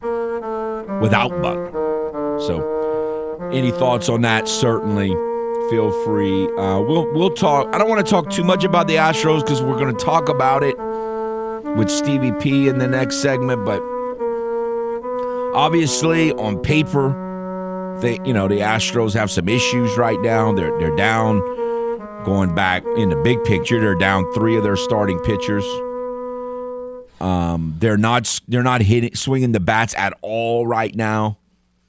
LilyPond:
\new Staff \with { instrumentName = "bassoon" } { \time 4/4 \tempo 4 = 71 ais8 a8 g8 f8 dis8 d8 dis4 | f4 a4 ais2~ | ais8. a4 g4 a4 b16~ | b8. a4 d'4 cis'4 b16~ |
b8. ais4 b4 b,4 fis16~ | fis2. b4 | ais4 b8 ais8 gis4 ais4 | b1 | }